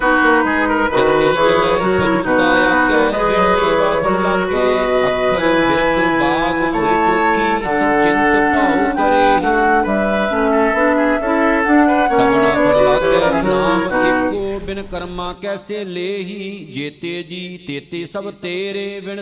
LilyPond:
<<
  \new Staff \with { instrumentName = "flute" } { \time 4/4 \tempo 4 = 134 b'2. cis''4~ | cis''4 b'2 dis''4 | cis''2 dis''2 | gis''2. a''4~ |
a''4 fis''2. | g''4 fis''4 e''2~ | e''2 fis''4. e''8 | d''4 cis''8 d''16 e''16 cis''4 b'4 | }
  \new Staff \with { instrumentName = "oboe" } { \time 4/4 fis'4 gis'8 ais'8 b'2 | ais'4 fis'2 b'4~ | b'4 ais'4 b'2~ | b'2. cis''4~ |
cis''4 a'2. | b'4 fis'4 b'4. a'8~ | a'8 gis'8 a'4. b'8 cis''4~ | cis''8 b'4 ais'16 gis'16 ais'4 fis'4 | }
  \new Staff \with { instrumentName = "clarinet" } { \time 4/4 dis'2 fis'4 gis'4 | fis'8 e'8 dis'2 gis'4~ | gis'4 fis'2. | e'1~ |
e'4 d'2.~ | d'2. cis'4 | d'4 e'4 d'4 cis'4 | d'8 fis'8 g'8 cis'8 fis'8 e'8 dis'4 | }
  \new Staff \with { instrumentName = "bassoon" } { \time 4/4 b8 ais8 gis4 dis4 e4 | fis4 b,4 b8 ais8 gis8 fis8 | e4 fis4 b,2 | e2. a4~ |
a4 d2 cis'4 | b4 a4 g4 a4 | b4 cis'4 d'4 ais4 | b4 e4 fis4 b,4 | }
>>